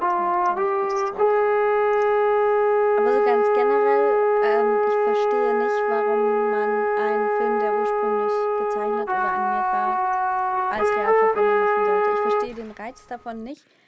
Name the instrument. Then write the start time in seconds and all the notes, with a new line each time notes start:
trombone
0.00 F4
0.56 G4
1.17 G#4
9.07 F#4
10.78 G#4
11.06 A4
11.35 G#4